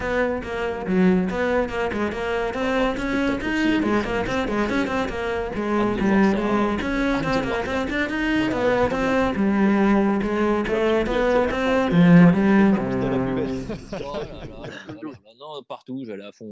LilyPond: \new Staff \with { instrumentName = "cello" } { \time 4/4 \tempo 4 = 141 b4 ais4 fis4 b4 | ais8 gis8 ais4 c'4 cis'4 | dis'4 gis8 ais8 c'8 gis8 cis'8 c'8 | ais4 gis4 g4 gis4 |
cis'4 c'8 ais8 c'8 d'8 dis'4 | b4 c'4 g2 | gis4 a4 b4 c'4 | f4 g4 c2 | }